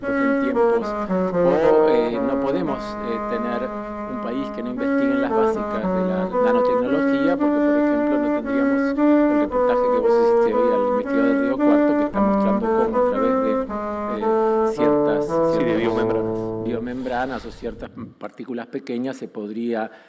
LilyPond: \new Staff \with { instrumentName = "bassoon" } { \time 4/4 \tempo 4 = 114 cis'4 ais8 gis8 fis8 f8 dis4 | cis4 gis2.~ | gis4 cis'4 a8 gis8 fis4 | b4 cis'4 d'2 |
cis'4 d'4 b4 ais4 | b4 cis'4 d'4 g4 | a8 b8 c'4 gis4 a4 | d4 e4 a,2 | }